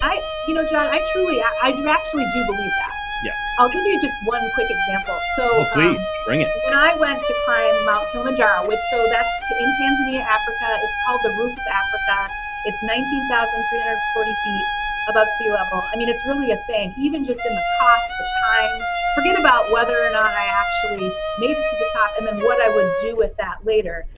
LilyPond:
\new Staff \with { instrumentName = "violin" } { \time 4/4 \tempo 4 = 83 dis''2. f''8 g''8 | gis''2 g''4 f''4 | dis''2 d''4 dis''4 | f''4 g''4 gis''2 |
g''4 gis''2.~ | gis''1 | f''4 fis''4 f''4 dis''4 | f''4 dis''2 cis''4 | }